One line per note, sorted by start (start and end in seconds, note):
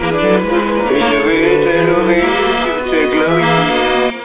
0.00 0.22 E3
0.00 1.31 E4
0.00 0.22 G#4
0.00 0.86 B4
0.22 0.42 F#3
0.22 0.42 A4
0.42 0.85 G#3
0.42 1.08 B4
0.85 1.29 A3
0.85 1.30 C#5
1.08 1.72 A4
1.31 1.73 D3
1.31 1.74 F#4
1.31 2.17 B4
1.72 1.95 E3
1.72 2.35 E4
1.72 1.93 G#4
1.96 2.17 F#3
1.96 2.17 A4
2.17 2.37 G#3
2.17 4.10 B4
2.17 2.82 E5
2.35 2.58 A3
2.35 2.57 F#4
2.60 3.26 B3
2.60 2.80 G#4
2.80 3.24 F#4
2.80 3.28 D#5
3.25 3.69 E3
3.25 3.69 G#4
3.25 3.70 E5
3.69 4.10 B3
3.69 4.10 F#4
3.69 4.10 D#5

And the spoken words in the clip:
Et je vais te louer, je vais te glorifier.